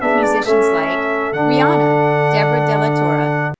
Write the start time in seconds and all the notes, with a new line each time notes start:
0.00 B3 D4 G#4 E5
0.22 D5
0.44 A3 C#4 A4 E5
1.32 D3 D4 F#5